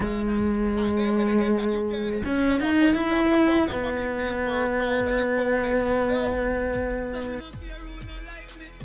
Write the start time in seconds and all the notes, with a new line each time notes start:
0.00 G#3
2.25 C#4
2.59 D#4
2.94 E4
3.72 B3